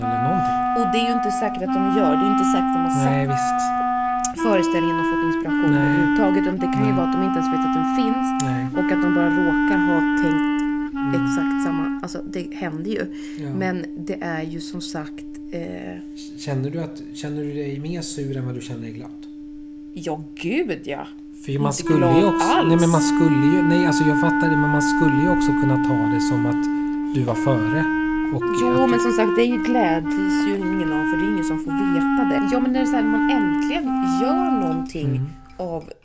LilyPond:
\new Staff \with { instrumentName = "clarinet" } { \time 4/4 \tempo 4 = 55 b4. c'4. b4 | e'4 d'4 c'2 | d'2 cis'4 d'4~ | d'1~ |
d'1 | e'4 d'2.~ | d'4 dis'4 f'4 dis'8 d'8 | dis'4 cis'4 d'4 c'4 | }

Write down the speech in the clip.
eller någonting. Och det är ju inte säkert att de gör. Det är ju inte säkert att de har sett Nej, visst. föreställningen och fått inspiration Nej. överhuvudtaget. Utan det kan ju Nej. vara att de inte ens vet att den finns. Nej. Och att de bara råkar ha tänkt exakt samma. Alltså det händer ju. Ja. Men det är ju som sagt... Eh, Känner du, att, känner du dig mer sur än vad du känner dig glad? Ja, gud ja. För man skulle ju också... alls. Nej men man skulle ju... Nej alltså jag fattar det men man skulle ju också kunna ta det som att du var före. Och Jo, men som sagt, det är ju glädjes ju ingen om för det är ingen som får veta det. Ja, men när det är så här, när man äntligen gör någonting Mm. av...